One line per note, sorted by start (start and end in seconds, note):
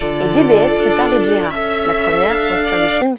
0.00 0.76 D3
0.00 1.52 F4
0.00 1.49 A4
0.00 1.52 D5
0.77 1.49 D4
1.49 2.25 C#4
1.49 3.02 A4
1.49 2.63 E5
1.49 2.28 E5
2.28 3.02 D4
2.28 3.02 F5
2.64 3.02 D5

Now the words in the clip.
et DBS Superleggera. La première s'inspire du film